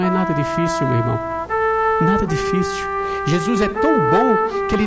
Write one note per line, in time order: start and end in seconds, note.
0.02 1.49 E4
1.49 2.24 A4
2.27 3.74 G4
3.74 4.49 A4
4.50 4.86 G4